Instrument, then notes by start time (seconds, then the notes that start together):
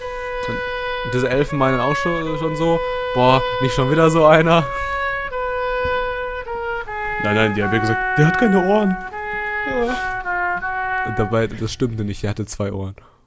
oboe
0.00 B4
1.47 C#5
2.25 B4
4.58 C#5
5.31 B4
6.45 A#4
6.86 G#4
7.59 F#4
9.11 G#4
9.86 F#4
10.23 F4
10.60 F#4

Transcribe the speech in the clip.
Und diese Elfen meinen auch schon, schon so, boah, nicht schon wieder so einer. Nein, nein, die haben ja gesagt, der hat keine Ohren. Ja, Und Dabei, das stimmte nicht, er hatte zwei Ohren.